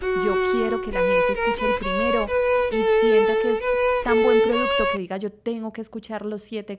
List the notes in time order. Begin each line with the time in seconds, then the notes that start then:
0.01 F#4
0.92 B4
1.34 A#4
1.57 B4
1.81 C#5
2.27 B4
2.70 A4
3.60 B4
4.07 A4
4.52 C#5